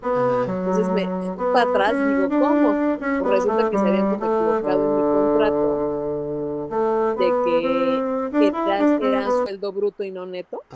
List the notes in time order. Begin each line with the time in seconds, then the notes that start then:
0.02 B3
0.46 F#3
1.37 B3
1.86 C#4
2.29 D4
3.00 C#4
3.23 B3
3.47 A3
3.72 G3
4.19 A3
4.61 D3
6.69 A3
7.15 B3
7.62 C4
8.31 D4
8.52 E4
8.78 D4
9.00 C4
9.23 B3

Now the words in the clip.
¿no? Entonces me, voy para atrás, digo, ¿cómo? Pues resulta que se habían como equivocado en mi contrato de que era, era sueldo bruto y no neto.